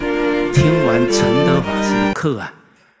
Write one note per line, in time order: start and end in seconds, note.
0.00 0.52 A#3
0.00 0.53 D4
0.00 1.07 F4
0.00 0.52 A#4
0.55 1.08 A3
0.55 1.63 F4
0.55 1.07 C5
1.07 1.35 G3
1.07 1.61 A4
1.07 1.61 D5
1.36 1.63 F3
1.62 2.13 G3
1.62 1.86 D#4
1.62 2.13 A#4
1.62 1.90 D#5
1.86 2.13 D4
1.86 2.13 G5